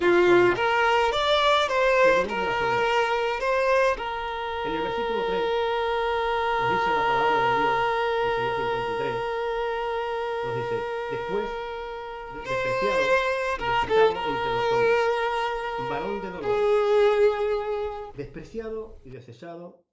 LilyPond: \new Staff \with { instrumentName = "violin" } { \time 4/4 \tempo 4 = 106 f'4 ais'4 d''4 c''4 | ais'2 c''4 ais'4~ | ais'1~ | ais'1~ |
ais'1~ | ais'2 c''2 | ais'8 a'8 ais'2.~ | ais'4 gis'2. | }